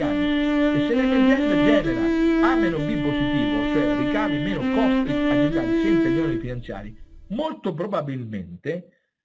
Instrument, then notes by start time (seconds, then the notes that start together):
viola
0.00 D4
0.92 C4
1.36 D4
1.83 E4
2.75 D4
4.59 C4
5.07 D4
5.51 E4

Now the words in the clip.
anni e se la mia azienda genera A meno B positivo, cioè ricavi meno costi aziendali senza gli oneri finanziari, molto probabilmente